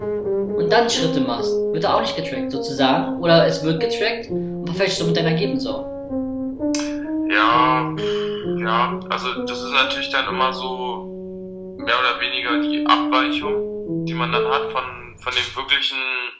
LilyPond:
\new Staff \with { instrumentName = "tuba" } { \time 4/4 \tempo 4 = 130 gis8 g8 gis8 ais8 c'4 gis4 | cis'4 c'8 ais8 c'4 cis'4~ | cis'16 ais4 f4 fis8 gis8 ais8 c'16~ | c'16 cis'4 c'4 d'4 dis'8.~ |
dis'16 dis4 gis4 f4 fis8.~ | fis16 b4 cis'4 fis4.~ fis16~ | fis4. cis'4. d'4~ | d'4 gis4 e4 a4 | }